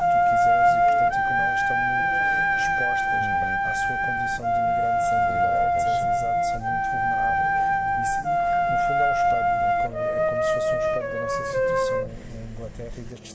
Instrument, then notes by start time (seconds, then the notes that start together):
flute
0.00 F5
1.10 G5
4.41 F5
6.59 G5
8.23 F5
9.91 D#5
11.00 C#5
11.53 C5